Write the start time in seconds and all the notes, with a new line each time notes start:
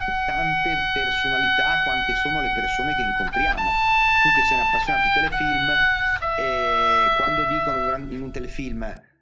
0.00 F#5
3.32 G5
3.57 A5
4.86 G5
5.31 F#5
6.20 E5